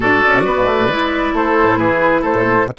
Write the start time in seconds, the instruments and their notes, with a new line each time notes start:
0.00 bassoon D4, clarinet F#4, oboe A4, flute D5
0.27 bassoon C#4
0.44 bassoon B3, oboe B4
0.66 bassoon A3
0.88 bassoon G#3, clarinet E4
1.33 bassoon A3, oboe A4, flute C5
1.78 bassoon E3, oboe G#4, flute B4
2.21 bassoon A3, oboe A4, flute C5